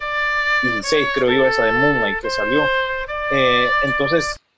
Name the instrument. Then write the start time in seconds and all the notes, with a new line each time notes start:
oboe
0.00 D5
0.82 C#5
1.26 A4
2.23 C5
3.07 D5